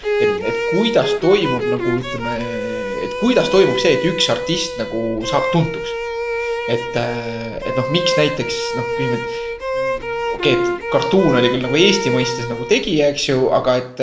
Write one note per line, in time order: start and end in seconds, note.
0.03 0.40 G#4
0.40 1.00 A#4
1.00 1.20 G#4
1.21 1.41 F#4
1.41 1.59 B4
1.59 1.79 G#4
1.79 1.99 F4
2.03 2.18 C#5
2.18 2.38 A#4
2.38 5.18 B4
5.21 5.57 C5
5.57 7.57 A#4
7.60 8.38 C5
8.38 9.58 A#4
9.60 10.00 C5
10.01 10.39 A#4
10.39 10.79 F4
10.80 11.17 A#4
11.17 11.57 B4
11.62 12.82 A#4